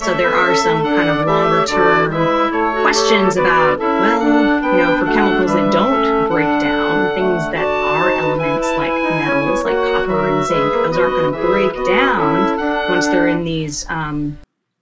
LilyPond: <<
  \new Staff \with { instrumentName = "oboe" } { \time 4/4 \tempo 4 = 143 e''2 fis''4 e''4 | d''4 e''4 cis''4 a'4 | d''4 e''4 fis''4 g''4 | fis''4 e''2 fis''4~ |
fis''2 a''2 | gis''8 a''8 gis''2 fis''4 | e''2 dis''4 e''4 | dis''4 e''4 fis''2 | }
  \new Staff \with { instrumentName = "saxophone" } { \time 4/4 cis''8 b'8 a'4. d''4 cis''8 | a'4 b'4 a'4 cis''4 | b'4 a'2 b'4 | fis'4 b'4 a'2~ |
a'2 d''4 c''8 b'8~ | b'2 cis''2 | ais'4 b'2.~ | b'4 a'2. | }
  \new Staff \with { instrumentName = "clarinet" } { \time 4/4 a'2. g'4 | fis'4 e'4. fis'8 g'4 | fis'4 e'4 d'2~ | d'2 cis'4 d'4~ |
d'4 a4 fis'2 | e'2. fis'4~ | fis'4 gis'4 fis'4 gis'4 | fis'4 e'4 d'2 | }
  \new Staff \with { instrumentName = "bassoon" } { \time 4/4 a8 b8 cis'8 a8 d'4 a4 | d4 gis4 a2 | b4 cis'4 d'4 b4 | a4 g4 a4 d4~ |
d2. dis'4 | e'4. dis'8 cis'8 b8 ais4 | fis4 gis8 ais8 b4 e4 | b4 cis'4 d'2 | }
>>